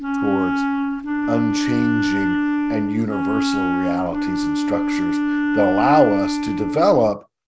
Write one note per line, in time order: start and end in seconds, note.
0.00 1.02 C#4
1.03 3.06 D4
3.06 4.08 C#4
4.10 7.12 D4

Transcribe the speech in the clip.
towards unchanging and universal realities and structures that allow us to develop